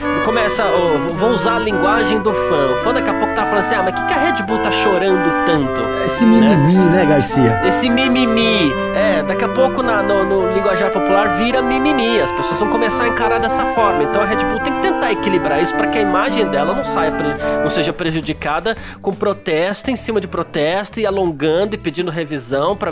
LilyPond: <<
  \new Staff \with { instrumentName = "flute" } { \time 4/4 \tempo 4 = 107 d''4 cis''2 b'4 | d''4 e''4 fis''4 g''4 | fis''4 g''4 e''4 a''4 | g''4 f''4 e''4. d''8~ |
d''4. c''4 e''4 f''8~ | f''8 g''4 a''2 g''8~ | g''8 f''8 g''2 a''8 g''8 | fis''4 e''2 d''4 | }
  \new Staff \with { instrumentName = "oboe" } { \time 4/4 cis''8 b'4. ais'4 fis'4 | b'4. a'4. g'4 | c''4 d''4 c''2 | b'4 a'4 g'8 c''4.~ |
c''8 b'4 g'4 cis''4 d''8~ | d''8 c''2 d''4. | c''4 d''4 c''8 ais'8 a'4~ | a'4 b'4 a'8 g'8 fis'4 | }
  \new Staff \with { instrumentName = "clarinet" } { \time 4/4 d'8 fis'8 g'8 cis'8 fis'8 e'8 d'4 | fis'4 e'4 b2 | e'4 d'4 g'4 f'8 e'8 | d'4 c'8 d'8 e'16 f'16 g'4. |
d'8 g'8 f'8 e'4 a'4.~ | a'8 g'4 f'2~ f'8 | e'8 f'4 d'8 e'2~ | e'8 d'4 cis'16 b16 cis'4 a4 | }
  \new Staff \with { instrumentName = "bassoon" } { \time 4/4 b4 e4 fis4 b,4 | b4 cis'4 dis'4 e'4 | a4 b4 c'4 f4 | g4 a8 b8 c'4 f8 g8~ |
g4. c4 a4 d'8~ | d'8 e'4 f'8 e'8 d'8 c'8 ais8 | c'8 a4 b8 c'4 cis'4 | d'4 g4 a4 d4 | }
>>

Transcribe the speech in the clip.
começa. Oh, vou usar a linguagem do fã. O fã daqui a pouco tá falando assim: ah, mas o que, que a Red Bull tá chorando tanto? Esse mimimi, né, né Garcia? Esse mimimi. É, daqui a pouco na, no, no linguajar popular vira mimimi. As pessoas vão começar a encarar dessa forma. Então a Red Bull tem que tentar equilibrar isso para que a imagem dela não saia, não seja prejudicada com protesto em cima de protesto e alongando e pedindo revisão para